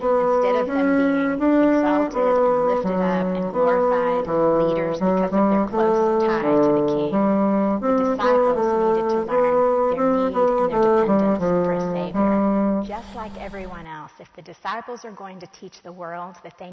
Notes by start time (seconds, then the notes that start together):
0.00 B3
0.66 C#4
1.38 D4
2.13 B3
2.83 F#3
3.52 B3
4.26 E3
4.99 F#3
5.30 G3
5.71 A3
6.41 D3
7.10 G3
7.81 C4
8.20 B3
8.54 A3
9.28 B3
9.95 C4
10.33 B3
10.71 A3
11.06 G3
11.38 F3
12.13 G3